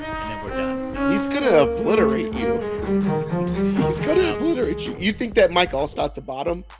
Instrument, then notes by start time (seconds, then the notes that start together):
double bass
0.00 D#4
0.49 C4
0.93 C#4
1.41 A#3
1.86 A3
2.39 A#3
2.60 G#3
2.85 G3
3.07 D#3
3.30 F3
3.54 G3
3.79 D#3
3.99 G#3